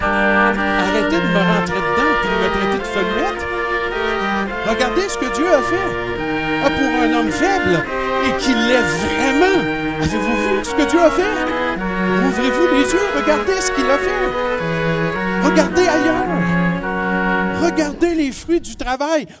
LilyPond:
<<
  \new Staff \with { instrumentName = "oboe" } { \time 4/4 \tempo 4 = 107 g'4 ais'4 c''4 d''4 | dis''4 f''8 dis''8 d''4 dis''4 | f''8 dis''8 d''2 g''4~ | g''4 f''4 dis''4 f''4 |
g''2 gis''4 fis''8 e''8 | dis''4 cis''4 dis''4 e''4 | fis''8 e''8 dis''4 cis''2 | b'4 cis''4 ais'2 | }
  \new Staff \with { instrumentName = "oboe" } { \time 4/4 d'4 g'8 ais'4 a'8 ais'4~ | ais'4 c''4 ais'2 | c''4 ais'2.~ | ais'2 c''4 ais'4~ |
ais'2 b'4 ais'4 | fis'8 gis'8 ais'4 b'2 | cis''4. b'4. ais'4 | fis'4 gis'4 fis'2 | }
  \new Staff \with { instrumentName = "cello" } { \time 4/4 ais4 d'4 f'2 | g'4 f'2 g'4 | f'2. dis'4~ | dis'4 f'4 g'4 f'4 |
dis'2. cis'4 | dis'8 e'8 fis'2 gis'4 | fis'4. gis'16 a'16 gis'4 fis'8 e'8 | dis'4 cis'2. | }
  \new Staff \with { instrumentName = "cello" } { \time 4/4 g2 f4 ais4 | a8 g8 a4 ais4 a8 g8 | a4 ais4 ais,4 dis4 | dis'4 d'4 c'4 d'4 |
dis'4 dis4 gis4 ais4 | b4 fis4 b4 ais8 gis8 | ais4 b4 e4 fis4 | b,4 f4 fis2 | }
>>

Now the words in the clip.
Arrêtez de me rentrer dedans puis de me traiter de feluette. Regardez ce que Dieu a fait. Ah, pour un homme faible et qu'il l'est vraiment. Avez-vous vu ce que Dieu a fait? Rouvrez-vous les yeux, regardez ce qu'il a fait. Regardez ailleurs. Regardez les fruits du travail.